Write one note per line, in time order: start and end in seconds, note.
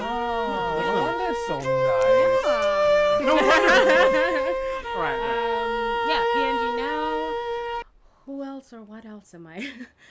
0.00 1.60 A#4
1.63 2.43 C5
2.43 3.22 D5
3.22 4.82 C5
4.82 7.82 A#4